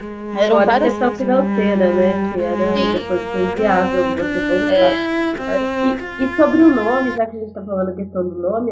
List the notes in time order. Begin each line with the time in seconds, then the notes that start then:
0.00 G#3
1.18 G3
2.38 G#3
2.97 A#3
3.57 C4
4.20 D4
4.75 E4
5.37 C4
5.99 F4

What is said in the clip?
Eram Fora várias questão financeira, né? Que era Sim. depois inviável você voltar. É. E, e, sobre o nome, já que a gente está falando a questão do nome,